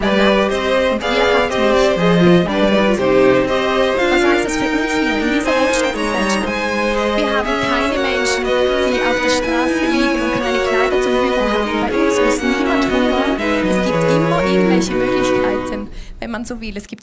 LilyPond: <<
  \new Staff \with { instrumentName = "violin" } { \time 4/4 \tempo 4 = 121 d''4 dis''4 f''4 dis''8 d''8 | dis''4 d''4 c''4 dis''4 | f''4 g''2 gis''8. g''16 | ais''4 gis''4 dis''4 e''4 |
fis''4 dis''4 fis''4 gis''4~ | gis''4 fis''8 e''8 dis''2 | cis''4 fis''8 e''8 dis''4 e''8 dis''8 | cis''2 b'2 | }
  \new Staff \with { instrumentName = "violin" } { \time 4/4 b'4 c''4 d''4 c''4~ | c''4 b'4 g'4 c''4~ | c''8 ais'2~ ais'8 c''4 | cis''4 c''2 cis''4~ |
cis''4 b'2. | cis''2 b'4. ais'8 | gis'4 fis'2 b'4~ | b'4 ais'4 fis'2 | }
  \new Staff \with { instrumentName = "viola" } { \time 4/4 g'2 gis'4 g'4 | gis'8 f'8 d'8 dis'16 f'16 dis'4 g'4 | f'4 dis'2.~ | dis'2 gis'2 |
fis'2~ fis'8 dis'8 e'4~ | e'4 fis'2 gis'8 dis'8 | e'8 dis'8 cis'4 b8 cis'8 dis'8. b16 | gis'4 fis'8 e'8 dis'2 | }
  \new Staff \with { instrumentName = "cello" } { \time 4/4 g4 c'4 b4 c'4 | f4 g4 c4 c'4 | d'4 dis'4. d'8 c'8 ais8 | gis8 g8 gis2 cis'4 |
ais4 b8 cis'8 dis'8 b8 e'8 dis'8 | cis'8 b8 ais4 b4 gis4 | cis'8 b8 ais4 b8 ais8 gis8 fis8 | e4 fis4 b,2 | }
>>